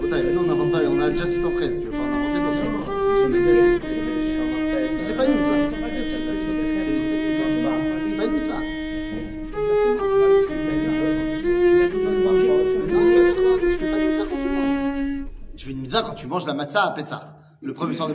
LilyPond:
\new Staff \with { instrumentName = "viola" } { \time 4/4 \tempo 4 = 126 f'1 | d'2 g'4 f'4 | dis'2. d'4 | dis'1~ |
dis'1 | gis'4 g'4 dis'2 | f'4 fis'2 f'4 | fis'8 f'8 dis'4 cis'2 | }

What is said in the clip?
Mais nous, on n'invente pas, on a déjà 613, tu veux pas en inventer d'autres Non, c'est une mitzvah de. pas une mitzvah. On ne peut pas dire que c'est pas une mitzvah. C'est- pas. C'est pas une mitzvah. Exactement. Tu fais plein de que- mitzvahs quand tu manges. Il a besoin de manger pour pas, se tu- Non, non, tu fais pas de mitzvah quand tu manges. Tu fais une mitzvah quand tu manges la matzah à Pessah, le premier soir de